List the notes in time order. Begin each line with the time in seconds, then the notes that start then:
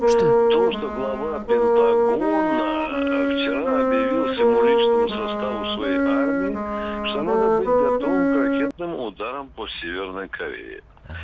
0.00 A#3
0.71 G#3
1.47 A#3
2.18 D#4
2.90 C#4
3.64 C4
4.36 A#3
5.08 G#3
5.79 C#4
6.53 G#3
7.25 A3
7.64 B3
7.99 C#4